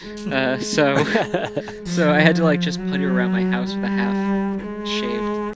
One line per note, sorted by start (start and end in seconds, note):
0.03 1.85 G#3
1.85 2.77 F3
2.77 3.66 F#3
3.66 4.59 G3
4.62 5.53 G#3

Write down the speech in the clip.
Uh, so so I had to like just put it around my house with a half shaved